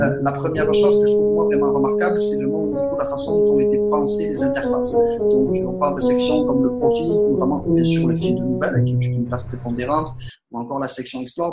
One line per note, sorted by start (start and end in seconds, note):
0.00 0.55 C#3
0.56 2.72 G#3
2.72 3.26 C#4
3.26 4.35 G#3
4.38 4.63 C#4
4.63 4.90 B3
4.92 5.18 A#3
5.18 5.45 G#3
5.47 6.00 F#3
6.00 6.81 B3
6.81 7.08 A#3
7.08 7.35 G#3
7.35 7.62 F#3
7.66 8.20 E3
8.21 8.74 F#3
8.74 9.29 B2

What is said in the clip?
Euh, la première chose que je trouve moi vraiment remarquable, c'est vraiment au niveau de la façon dont ont été pensées les interfaces. Donc, on parle de sections comme le profil, notamment, bien sûr, le fil de nouvelles, qui occupe une place prépondérante, ou encore la section Explore.